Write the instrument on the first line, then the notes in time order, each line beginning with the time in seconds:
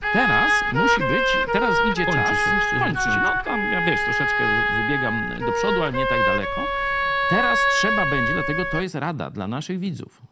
oboe
0.02 G#4
0.74 A#4
0.99 C5
1.47 A#4
1.95 G#4
2.94 F#4
3.44 G#4
5.40 A#4
5.93 C5
6.41 C#5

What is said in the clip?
Teraz musi być, teraz idzie kończy czas. Się jeszcze kończy się. No tam, ja wiesz, troszeczkę wybiegam do przodu, ale nie tak daleko. Teraz trzeba będzie, dlatego to jest rada dla naszych widzów.